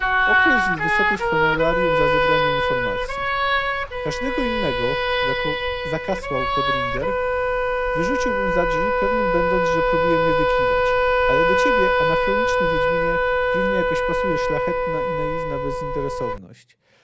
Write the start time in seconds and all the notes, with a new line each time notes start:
0.00 F#4
0.78 G#4
1.19 A#4
1.58 B4
3.08 C#5
3.91 B4
6.22 C#5
7.01 B4